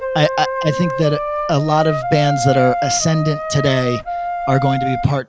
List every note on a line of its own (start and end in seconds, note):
0.00 1.01 C5
1.01 1.52 D5
1.54 2.02 D#5
2.02 3.00 F5
3.00 4.01 D#5
4.04 5.06 F5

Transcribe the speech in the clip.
I, I, I think that a lot of bands that are ascendant today are going to be part